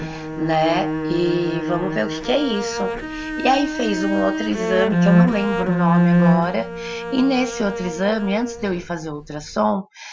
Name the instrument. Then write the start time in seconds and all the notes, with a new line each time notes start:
cello
0.00 D#3
2.22 A#3
3.00 D#4
4.54 A3
4.91 F3
5.29 A#3
5.67 F3
6.43 A#3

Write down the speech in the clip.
né? E vamos ver o que, que é isso. E aí fez um outro exame, que eu não lembro o nome agora. E nesse outro exame, antes de eu ir fazer o ultrassom,